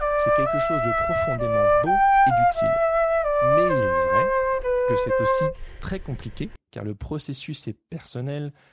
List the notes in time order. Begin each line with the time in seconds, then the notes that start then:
0.00 D5
0.45 E5
1.38 D5
1.85 G5
2.30 F5
2.55 E5
3.23 D5
3.68 C5
4.63 B4
5.08 C5